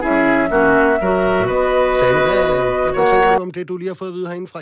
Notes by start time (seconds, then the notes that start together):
0.00 C#4 E4 G#4 E5
0.47 A#3 C#4 F#4
1.00 F#3 F#4 A#4
1.46 B3 B4 D#5
2.92 A#3 C#5 F#5